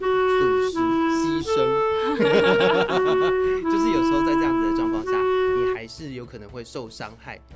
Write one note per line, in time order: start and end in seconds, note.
0.00 0.72 F#4
0.72 1.44 E4
1.45 2.17 A4
2.17 2.88 A#4
2.88 3.60 F#4
3.60 5.03 E4
5.03 5.75 F#4